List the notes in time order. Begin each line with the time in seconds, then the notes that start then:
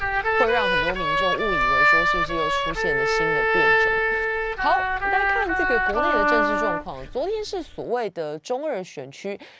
0.00 G4
0.24 A4
0.47 B4
0.94 C#5
1.38 D5
2.28 C#5
2.75 A4
4.57 F#4
5.00 G4
5.48 F#4
5.93 D4